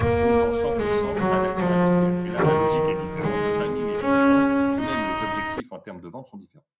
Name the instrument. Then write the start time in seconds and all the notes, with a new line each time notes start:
double bass
0.00 A#3
0.78 G#3
1.20 F#3
1.60 F3
2.42 D#3
3.23 G#3
4.01 C#4
4.78 D#4